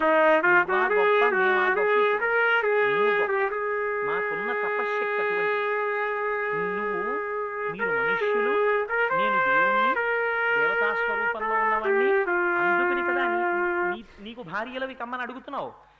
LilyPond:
\new Staff \with { instrumentName = "trumpet" } { \time 4/4 \tempo 4 = 137 dis'4 f'8 fis'8 gis'4 fis'4 | gis'4 ais'4 gis'4. g'8 | gis'1~ | gis'1~ |
gis'4.~ gis'16 ais'4 gis'4~ gis'16~ | gis'16 ais'8 c''2 ais'4~ ais'16~ | ais'2 a'4 g'4 | f'1 | }